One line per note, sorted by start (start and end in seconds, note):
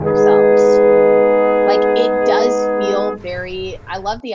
0.00 3.16 G#3
0.00 3.17 B3
0.00 3.17 D#4
0.00 3.20 G#4